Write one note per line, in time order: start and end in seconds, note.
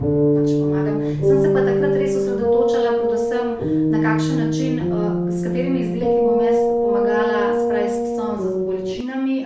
0.00 1.16 D3
1.20 2.40 G3
2.40 3.60 A#3
3.61 4.80 D#3
4.80 6.00 F3
6.02 8.36 A#3
8.36 8.96 F#3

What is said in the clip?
pač pomagam. Sem se pa takrat res osredotočala, predvsem na kakšen način, uh, s katerimi izdelki bom jaz pomagala, spravi s psom, z bolečinami,